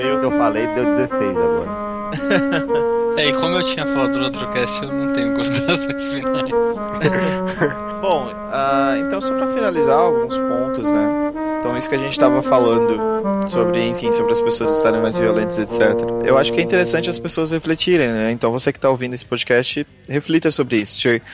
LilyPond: \new Staff \with { instrumentName = "bassoon" } { \time 4/4 \tempo 4 = 111 c'8 d'8 dis'8 d'8 c'8 ais8 gis4 | cis'4 ais4 c'4 cis'4 | gis4 cis'2~ cis'8 c'8 | ais8 gis8 fis4 gis2 |
cis'4 c'4 ais4 c'4 | d'4 dis'4. d'8 c'8 ais8 | a8 g8 f4 ais4 dis4 | f4 ais,2. | }